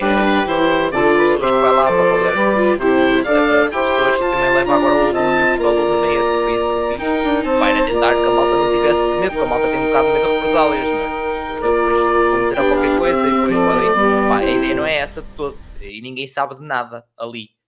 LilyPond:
<<
  \new Staff \with { instrumentName = "oboe" } { \time 4/4 \tempo 4 = 129 b'4 c''4 d''4 e''4 | d''2 c''4 f''4 | g''4 a''4 ais''4 a''4 | ais''2. g''4 |
a''4 ais''2. | g''1~ | g''4 d''2 g''8 f''8 | e''4 d''2 c''4 | }
  \new Staff \with { instrumentName = "saxophone" } { \time 4/4 g'2 a'8 b'8 c''4~ | c''4 b'4 g'4 d''4 | c''2 d''4 dis''4 | d''2. ais'4 |
c''4 d''2. | ais'1~ | ais'2. g'4~ | g'4 a'4 g'2 | }
  \new Staff \with { instrumentName = "viola" } { \time 4/4 d'4 e'4 f'4 g'4 | a'4 g'8 f'8 e'4 a'4 | g'4 f'2.~ | f'2. dis'4~ |
dis'4 f'2. | dis'1~ | dis'4 f'2 d'4 | c'4. b16 a16 b4 e'4 | }
  \new Staff \with { instrumentName = "bassoon" } { \time 4/4 g4 e4 d4 c4 | f4 g4 c4 d'4 | e'4 f'4 d'4 c'4 | ais2. dis'8 d'8 |
c'4 ais2. | dis1~ | dis4 ais2 b4 | c'4 f4 g4 c4 | }
>>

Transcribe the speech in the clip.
é o conjunto de pessoas que vai lá para avaliar os cursos, que leva professores e também leva agora o aluno e o papel do aluno é esse, e foi isso que eu fiz. Pá, era tentar que a malta não tivesse medo, porque a malta tem um bocado de medo de represálias, não é? Que depois vão dizer qualquer coisa e depois podem... Pá, a ideia não é essa de todo, e ninguém sabe de nada ali.